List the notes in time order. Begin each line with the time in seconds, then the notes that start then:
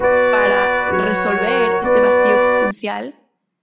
0.00 B3 F#4 B4 D5
0.90 F#3 C#5
1.36 A#4
1.82 B3 B4 D5